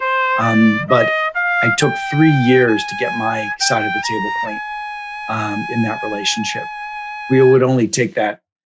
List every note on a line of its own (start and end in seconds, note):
0.00 0.42 C5
0.42 0.86 D5
0.88 1.33 D#5
1.34 1.79 F5
1.80 2.67 G5
2.67 3.56 G#5
3.59 4.03 G5
4.03 4.46 A#5
4.46 7.60 G#5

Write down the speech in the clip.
Um, but I took three years to get my side of the table clean um, in that relationship. We would only take that